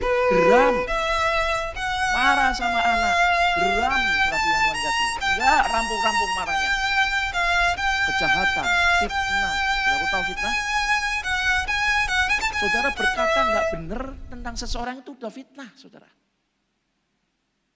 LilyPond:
\new Staff \with { instrumentName = "violin" } { \time 4/4 \tempo 4 = 139 b'2 e''2 | fis''2 f''2~ | f''4 g''4 a''4 ais''4 | g''8 a''8 ais''2 g''4~ |
g''4 f''4 g''2 | f''4 g''2. | gis''2 fis''4 gis''4 | fis''8 gis''16 a''16 gis''4 fis''8 e''4. | }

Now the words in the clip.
Geram, Marah sama anak, geram selaku yang Tuhan kasih. Enggak rampung-rampung marahnya. Kejahatan, fitnah. Saudara tahu fitnah? Saudara berkata enggak benar tentang seseorang itu udah fitnah, saudara.